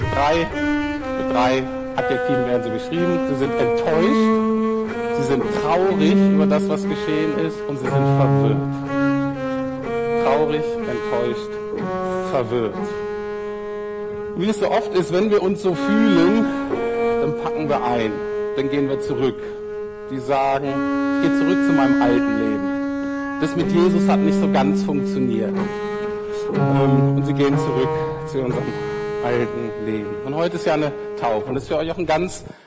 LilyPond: \new Staff \with { instrumentName = "double bass" } { \time 4/4 \tempo 4 = 61 dis'8 d'8 c'4 b4 c'8 ais8 | a4 ais8 gis8 g4 gis4 | cis4 cis'8 c'8 ais4 gis4 | fis4 gis2. |
cis'4 ais4 gis2~ | gis4 cis'2. | g2 gis4 cis4 | dis4 gis2. | }